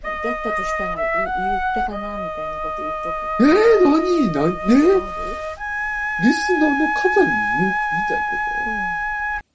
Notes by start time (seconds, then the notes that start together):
0.03 D#5
0.96 E5
1.25 F#5
1.90 D#5
5.56 G#5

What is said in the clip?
だったとしたらい言ったかなみたいなこと言っとく。えー、何？何あね？る？リスナーの方に言いたいこと？うん。